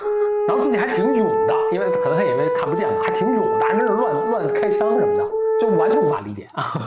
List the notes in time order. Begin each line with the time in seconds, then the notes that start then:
0.01 G#4
0.89 A4
1.76 B4
2.64 A4
4.39 G#4
5.29 A4